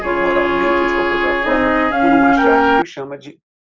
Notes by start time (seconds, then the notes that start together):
0.00 C#3 F4 G#4 C#5
1.43 C4 D#4 D#5
1.90 C#4 F5
2.37 A#3 A#4 G5